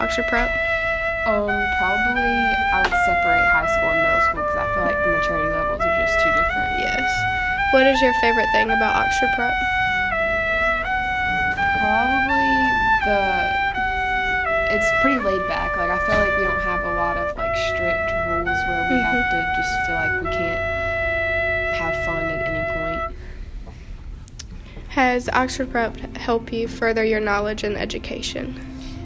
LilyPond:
\new Staff \with { instrumentName = "trumpet" } { \time 4/4 \tempo 4 = 83 e''2 fis''4 g''4 | f''4 e''4 d''2 | e''4 fis''4. g''8 a''4 | g''4 fis''4 e''4 fis''4 |
g''4 a''4 g''4 fis''4 | e''4 d''2. | e''4. fis''2~ fis''8 | e''1 | }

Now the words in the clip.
Oxford Prep? Um, probably I would separate high school and middle school because I feel like the maturity levels are just too different. Yes. What is your favorite thing about Oxford Prep? Probably the it's pretty laid back. Like I feel like we don't have a lot of like strict rules where we have Mhm. to just feel like we can't have fun at any point. Has Oxford Prep helped you further your knowledge and education?